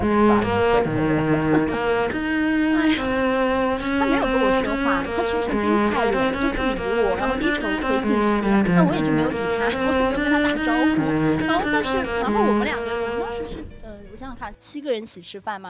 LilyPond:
\new Staff \with { instrumentName = "cello" } { \time 4/4 \tempo 4 = 142 gis4 ais4 dis2 | ais4 dis'2 c'4~ | c'4 cis'4 c'4 cis'4 | ais4 gis4 ais8 c'8 cis'8 c'8 |
ais4 c'8 d'8 dis'8 c'8 gis4 | g8 f8 dis4 ais4 c'4 | d'4 dis'4 dis4 dis'8 d'8 | c'8 ais8 gis4 ais2 | }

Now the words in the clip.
板色好吗？哎呀。他没有跟我说话，他全程冰块脸，就是不理我，然后低头回信息。那我也就没有理他， 我也没有跟他打招呼。然后，但是，然后我们两个，我们当时是，呃，我想想看，七个人一起吃饭嘛。